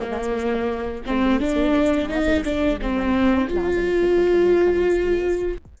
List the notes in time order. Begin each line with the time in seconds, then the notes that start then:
0.00 A#3
1.06 C4
1.40 D4
2.08 D#4
2.44 D4
2.81 C4
3.48 F4